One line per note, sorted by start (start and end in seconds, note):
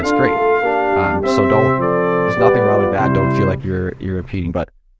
0.00 0.32 D4
0.00 0.62 F4
0.00 0.59 A4
0.00 1.20 F5
0.34 0.61 A3
0.61 0.91 A#3
0.61 1.23 D4
0.61 1.79 G4
0.91 1.20 G3
1.22 1.50 C4
1.22 2.35 C4
1.22 1.81 E5
1.50 1.78 C3
1.78 2.37 F3
1.78 2.35 A4
1.78 2.97 D5
2.35 2.96 G3
2.35 2.94 B3
2.35 2.65 G4
2.69 2.96 F4
2.96 3.56 C3
2.96 3.60 G3
2.96 3.55 E4
2.96 3.56 C5